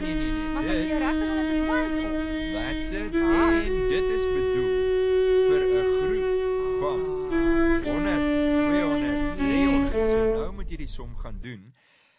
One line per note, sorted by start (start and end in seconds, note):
0.00 3.12 D#4
3.12 3.64 E4
3.65 7.30 F#4
7.30 7.82 E4
7.83 9.37 D4
9.37 9.89 C#4
9.92 10.44 A3